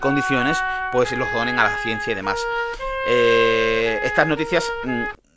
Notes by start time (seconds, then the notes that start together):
0.00 F#4
1.03 G#4
2.22 A#4
2.79 C5
3.84 G#4
4.35 A#4
4.87 G#4